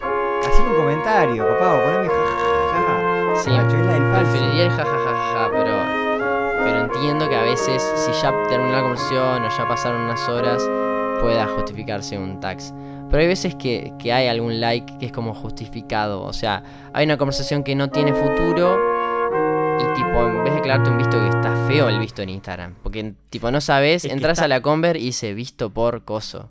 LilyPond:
<<
  \new Staff \with { instrumentName = "trumpet" } { \time 4/4 \tempo 4 = 87 cis''2 dis''4 cis''4 | c''4 ais'2 cis''4 | dis''4 f''4 cis''2 | c''4 cis''2 dis''4~ |
dis''4 f''2.~ | f''1~ | f''2 dis''4 cis''4 | c''2 ais'2 | }
  \new Staff \with { instrumentName = "horn" } { \time 4/4 gis'4 ais'4 c''4 ais'4 | a'4 f'2 ais'4~ | ais'8 gis'4. ais'2 | gis'1~ |
gis'1~ | gis'1~ | gis'2 a'4 ais'4~ | ais'4 a'4 f'2 | }
  \new Staff \with { instrumentName = "trombone" } { \time 4/4 f'2 fis'4 f'4~ | f'8. dis'16 cis'2 f'4 | dis'4 cis'8 dis'8 f'4 dis'4~ | dis'4 f'2 c'4~ |
c'4 cis'2.~ | cis'1~ | cis'2 dis'4 f'4 | fis'4 f'8 dis'8 cis'2 | }
  \new Staff \with { instrumentName = "tuba" } { \time 4/4 cis'4 ais4 a4 ais4 | f4 ais,2 ais4 | c'4 cis'8 c'8 ais8 gis8 fis8 dis8 | gis4 cis2 gis4~ |
gis4 cis2.~ | cis1~ | cis4 cis'4 c'4 ais4 | dis4 f4 ais,2 | }
>>